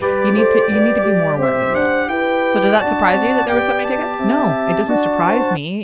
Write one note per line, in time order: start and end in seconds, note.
0.00 0.34 G3
0.00 2.78 G4
0.00 0.35 B4
0.00 1.40 D5
0.35 0.70 A3
0.35 0.70 C5
0.71 1.02 B3
0.71 1.39 D5
1.02 1.37 G3
1.37 1.72 C4
1.37 2.08 C5
1.37 1.75 E5
1.74 2.08 D4
1.74 2.09 F#5
2.08 2.77 E4
2.08 2.76 B4
2.08 2.78 G5
2.76 3.48 F#4
2.76 4.16 D5
2.76 3.48 A5
2.83 3.11 D4
3.11 3.46 C4
3.48 4.18 B3
3.48 4.88 G4
3.48 3.83 G5
3.83 5.57 A5
4.18 4.86 C4
4.18 4.88 E5
4.86 5.56 D4
4.86 5.57 F#4
4.86 5.23 D5
5.25 5.57 C5